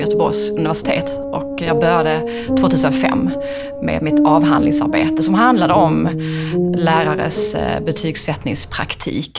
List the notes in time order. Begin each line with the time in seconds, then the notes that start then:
0.00 G#3
0.84 C#4
1.65 A#3
2.47 C4
3.28 C#4
4.08 D4
4.88 D#4
5.72 D#3
6.50 F3
6.91 F#3
7.35 G#3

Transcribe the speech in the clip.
Göteborgs universitet. Och jag började 2005 med mitt avhandlingsarbete som handlade om lärares eh, betygssättningspraktik.